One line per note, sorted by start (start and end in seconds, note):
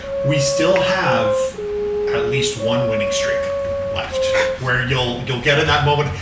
0.00 1.01 C#5
1.01 1.53 C5
1.54 2.56 G#4
2.56 4.10 C#5
4.10 4.62 C5